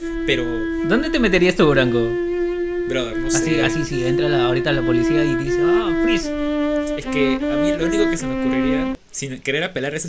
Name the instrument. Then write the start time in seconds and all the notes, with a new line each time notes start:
viola
0.00 E4
1.56 F4
3.11 E4
3.90 F4
4.68 E4
5.46 F4
5.84 E4
6.22 D4
7.04 C4
7.39 D4
7.80 E4
8.20 C4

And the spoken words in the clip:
Pero, ¿Dónde te meterías tú, Branco? brother, no sé. Así, así, sí, entra la, ahorita la policía y dice, ah, freeze. Es que a mí lo único que se me ocurriría, sin querer apelar a esa